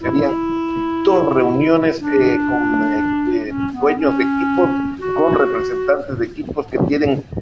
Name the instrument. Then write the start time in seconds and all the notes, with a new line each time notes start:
clarinet
0.00 E4
1.99 D4
3.46 C#4
3.72 B3
3.97 C#4
4.97 F#4